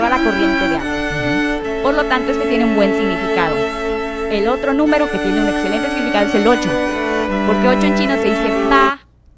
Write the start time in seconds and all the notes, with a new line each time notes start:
0.00 C#4 E4 G5
0.78 D4 A4 F#5
1.62 A3 C#4 E5
4.85 D4 F#5
5.64 C#4
6.46 B3 B4
6.93 A3
7.28 G3 E5
8.07 A3 C#4 A4
8.53 G4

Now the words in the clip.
va la corriente de agua. Por lo tanto, este tiene un buen significado. El otro número que tiene un excelente significado es el 8, porque 8 en chino se dice ba,